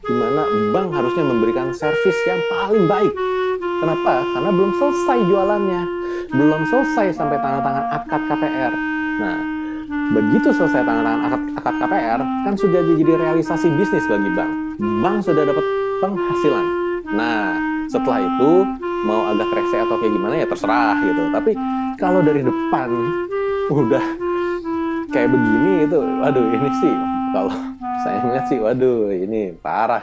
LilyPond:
\new Staff \with { instrumentName = "clarinet" } { \time 4/4 \tempo 4 = 67 gis'4 f'4 ais'4 gis'8 fis'8 | f'2. dis'4 | ais4 dis'2 d'4~ | d'4 dis'8 c'8 g'8 f'8 dis'4~ |
dis'8 f'8 g'4 f'4 dis'4 | c'4 f'2 d'4 | c'8 d'8 e'8 f'8 g'8 e'8 f'8 e'8 | d'4 c'2 b4 | }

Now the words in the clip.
di mana bank harusnya memberikan servis yang paling baik Kenapa? Karena belum selesai jualannya. Belum selesai sampai tanda tangan akad KPR. Nah, begitu selesai tanda tangan akad, akad KPR, kan sudah jadi realisasi bisnis bagi bank. Bank sudah dapat penghasilan. Nah, setelah itu mau agak rese atau kayak gimana ya terserah gitu. Tapi kalau dari depan udah kayak begini itu, waduh ini sih kalau saya ngeliat sih, waduh ini parah